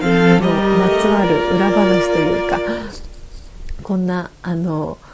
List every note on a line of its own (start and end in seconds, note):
0.00 0.42 F3
0.00 0.39 C4
0.00 0.42 A4
0.00 0.40 F5
0.39 0.83 G3
0.39 1.19 G4
0.39 2.82 A#4
0.39 1.22 D#5
0.84 1.24 A3
1.22 2.85 A#3
1.22 2.82 F4
1.22 2.82 D5